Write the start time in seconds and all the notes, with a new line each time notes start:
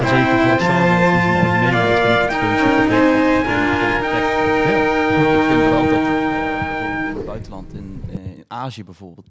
0.00 C4 E4 C5 G5
0.58 F3 F4 A5
1.71 A#3 D5 F5
2.29 D#4 A#4 G5
2.57 C#4
2.87 C4 C5 G#5
3.44 D4 F4 A#4
4.00 D#4 G5
5.16 D#3